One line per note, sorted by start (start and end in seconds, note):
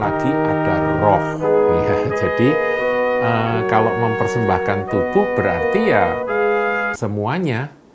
0.00 1.41 D#3
0.00 1.38 D#4
0.00 1.38 G4
0.00 1.39 A#4
1.38 2.46 G#3
1.38 2.08 B3
1.38 2.08 D#4
1.38 2.10 G#4
2.09 2.78 G#4
2.09 3.49 B4
2.09 3.45 D#5
2.46 2.79 A#3
2.78 3.48 B3
2.78 6.26 F#4
3.45 4.87 A#4
3.45 4.84 C#5
3.51 4.91 F#3
4.86 5.57 B3
4.86 6.96 B4
4.86 6.26 D#5
5.57 6.27 A#3
6.26 6.96 G#3
6.26 6.96 G#4
6.26 6.96 F5